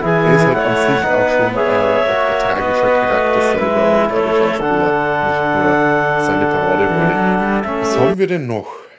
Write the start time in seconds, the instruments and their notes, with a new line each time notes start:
0.00 cello E3, trombone E4, clarinet G#4 G#5
0.52 cello A3, clarinet C#5 F#5
1.02 cello B3, trombone D#4, clarinet B4
1.54 trombone G#4, clarinet C#5 E5
2.04 cello A#3, trombone F#4
2.55 cello B3, clarinet B4 D#5
3.08 cello A3
3.56 cello G#3, trombone E4, clarinet E5
4.09 cello A3, clarinet A4 C#5
4.60 cello D3, trombone D4, clarinet F#5
6.89 cello E3
7.14 cello F#3
7.38 cello G3
7.62 cello A3, trombone C#4, clarinet E5
7.91 clarinet G4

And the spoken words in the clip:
er ist halt an sich auch schon äh, ein, ein tragischer Charakter selber, also auch der Schauspieler, nicht nur seine Paraderolle. Was haben wir denn noch?